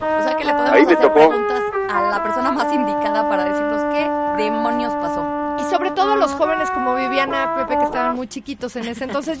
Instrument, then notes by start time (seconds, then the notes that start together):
trombone
0.00 D#4
0.45 D4
0.88 D#4
1.30 G#4
1.72 G4
1.93 F4
2.15 E4
2.58 D4
5.99 C#4
6.42 F#4
7.29 E4
7.68 D4
7.93 E4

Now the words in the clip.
O sea que le podemos Ahí hacer tocó. preguntas a la persona más indicada para decirnos qué demonios pasó. Y sobre todo los jóvenes como Viviana, Pepe, que estaban muy chiquitos en ese entonces.